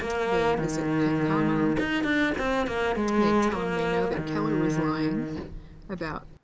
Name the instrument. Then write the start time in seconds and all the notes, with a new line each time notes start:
cello
0.00 A#3
0.58 D#3
1.79 D#4
2.03 D4
2.38 C4
2.67 A#3
2.95 G#3
3.52 A#3
4.17 D#3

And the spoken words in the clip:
they visit Pancamo. They tell him they know that Keller was lying about